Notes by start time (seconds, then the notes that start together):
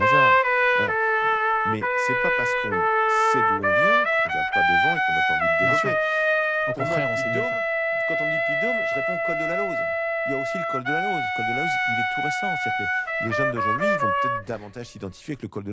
0.00 C5
0.43 B4
0.88 A4
1.81 B4
2.71 A4
3.62 D5
4.05 E5
4.28 F#5
4.51 G5
4.96 F#5
5.40 E5
5.84 D#5
6.79 E5
10.85 F#5
13.06 E5
13.30 D5
13.56 C#5
13.79 D5
13.99 C#5